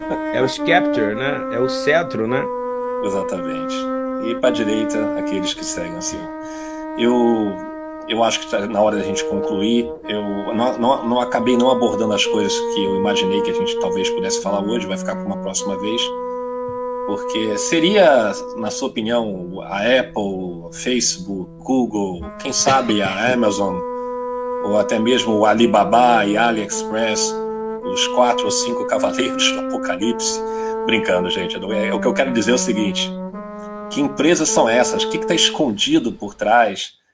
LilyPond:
\new Staff \with { instrumentName = "bassoon" } { \time 4/4 \tempo 4 = 54 dis'8 d'8 c'4 b4 c'4 | d'4 dis'2. | dis4 dis'4 b4 ais4~ | ais4 fis4 b2~ |
b4 e2. | gis4 b2 e4 | a4 b4 c'4 a4~ | a8 g8 fis4 gis4 a4 | }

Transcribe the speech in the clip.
É o scepter, né? É o cetro, né? Exatamente. E para a direita, aqueles que seguem assim. Eu eu acho que está na hora da gente concluir. Eu não, não, não, acabei não abordando as coisas que eu imaginei que a gente talvez pudesse falar hoje, vai ficar para uma próxima vez. Porque seria, na sua opinião, a Apple, Facebook, Google, quem sabe a Amazon, ou até mesmo o Alibaba e AliExpress, os quatro ou cinco cavaleiros do Apocalipse? Brincando, gente. É, o que eu quero dizer é o seguinte: que empresas são essas? O que está escondido por trás?